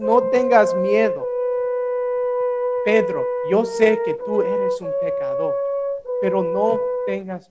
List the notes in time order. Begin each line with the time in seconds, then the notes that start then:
0.00 C5
1.19 B4
3.58 A#4
4.19 B4
4.82 C#5
6.04 B4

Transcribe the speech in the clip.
no tengas miedo. Pedro, yo sé que tú eres un pecador, pero no tengas